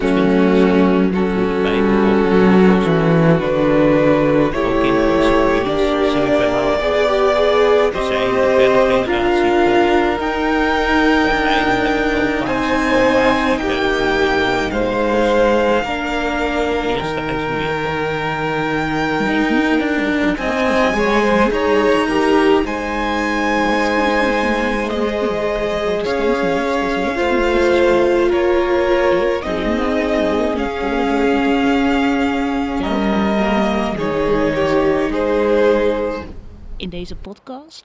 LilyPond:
<<
  \new Staff \with { instrumentName = "violin" } { \time 4/4 \tempo 4 = 53 fis'4 a'2 b'4 | cis''4 d''2 dis''4 | f''4 g''2 gis''4 | g''4 f''2 g''4~ |
g''2 gis''4 ais''4 | gis''2 dis''4 f''4~ | f''4 cis''4 dis''4 f''4~ | f''4 dis''4 cis''4 c''4 | }
  \new Staff \with { instrumentName = "violin" } { \time 4/4 cis'4 fis'2. | g'2 d''4 c''4 | ais'2. c''4 | g'4 c''4 ais'2~ |
ais'2 dis''8 cis''16 c''16 cis''8 ais'8 | c''2. cis''4 | c''4 ais'4 gis'2~ | gis'4 ais'4 gis'8 g'8 gis'4 | }
  \new Staff \with { instrumentName = "viola" } { \time 4/4 a4 cis'2 d'4 | e'4 d'4 gis'16 g'16 gis'8 g'4 | f'4 dis'2.~ | dis'2 d'4 dis'4~ |
dis'2~ dis'8 gis'4 g'8 | dis'2 gis'2 | f'2 dis'4 cis'4~ | cis'4. ais8 dis'2 | }
  \new Staff \with { instrumentName = "cello" } { \time 4/4 fis4. g8 fis8 e8 d4 | a4 ais4 b4 c'4 | d'4 dis'4 d'4 c'4 | ais4 gis4 ais4 dis4~ |
dis4 dis'8 d'8 c'8 gis8 dis'4 | gis2. cis'4 | a4 ais4 c'4 cis'4~ | cis'4 g4 dis4 gis4 | }
>>